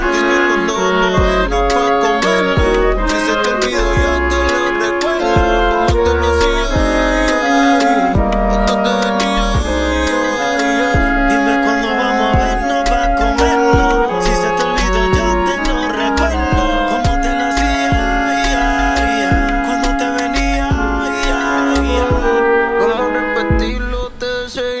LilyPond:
<<
  \new Staff \with { instrumentName = "flute" } { \time 4/4 \tempo 4 = 81 cis''4. dis''8 f''4 dis''4~ | dis''4 cis''2 f''4 | cis''4 dis''4 f''4 dis''4 | cis''4 c''4 f''2 |
fis''4 f''4 fis''4 gis''4 | ais''4 gis''4 fis''8 f''4.~ | f''1 | gis'2 ais'4 b'4 | }
  \new Staff \with { instrumentName = "oboe" } { \time 4/4 gis'4 ais'8 c''8 cis''2 | c''4 gis'2 c''4 | ais'4 gis'2 ais'4~ | ais'4 gis'2.~ |
gis'2 ais'4 cis''4~ | cis''4. ais'8 c''4 gis'4~ | gis'1 | f'2 g'4 gis'4 | }
  \new Staff \with { instrumentName = "clarinet" } { \time 4/4 f'4 fis'4 gis'4 ais'8 fis'8 | dis'8 gis'16 fis'16 f'2.~ | f'4 dis'4 cis'8 c'8 ais4~ | ais4 dis'4 cis'2 |
gis4 cis'2 gis'4 | fis'8 f'8 dis'8 cis'8 dis'4 cis'4~ | cis'1~ | cis'2. dis'8 e'8 | }
  \new Staff \with { instrumentName = "bassoon" } { \time 4/4 cis'4 fis4 cis4 fis8 dis8 | gis4 cis2 a4 | ais4 c'4 cis'4 g4~ | g4 gis4 cis4 cis'4 |
c'4 cis'4 ais4 f4 | fis4 gis2 cis4~ | cis1~ | cis4 cis'8 b8 ais4 gis4 | }
>>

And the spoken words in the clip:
hacerlo. Dime cuando vamos a vernos pa' comerlo. Si se te olvidó, yo te lo recuerdo. Como te lo hacía, Cuando te venía, Dime cuando vamos a vernos pa' comernos. Si se te olvidó, yo te lo Te deseo